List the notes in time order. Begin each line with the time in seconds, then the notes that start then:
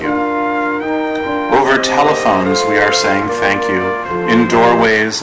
0.00 D4 F4 A#4 F5
0.80 D#4 G5
1.22 D4 F4
1.62 C4 G4 C5 D#5
2.01 A#3
2.43 A3 F4 F5
3.26 A#3 A#4 D5
4.04 F3 A4 C5
4.47 D#4 G4